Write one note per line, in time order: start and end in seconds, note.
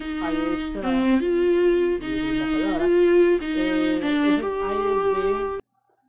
0.00 0.80 D#4
0.83 1.20 C4
1.20 2.00 F4
2.01 2.79 D#4
2.79 3.39 F4
3.41 4.01 D#4
4.01 4.41 D4
4.41 5.60 G4